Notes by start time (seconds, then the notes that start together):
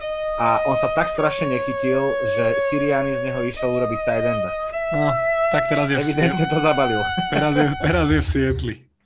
0.00 D#5
1.18 C#5
3.56 D#5
4.72 E5
5.90 F#5